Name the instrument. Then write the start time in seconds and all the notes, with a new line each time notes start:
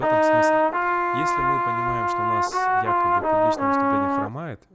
trombone
0.02 D#4
0.72 F4
2.52 F#4
2.86 F4
3.22 D#4
3.57 C#4